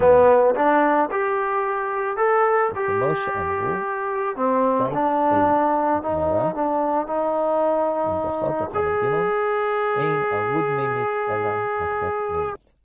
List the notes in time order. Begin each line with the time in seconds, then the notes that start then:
0.00 B3
0.55 D4
1.11 G4
2.17 A4
2.75 G4
4.36 C4
4.93 D4
6.02 D#4
6.55 D4
7.06 D#4
8.74 G#4